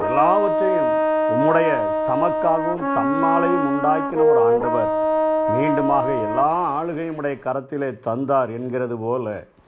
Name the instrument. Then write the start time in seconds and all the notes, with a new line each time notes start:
trombone
0.00 D#4
2.78 C#4
4.13 A#3
4.62 D#4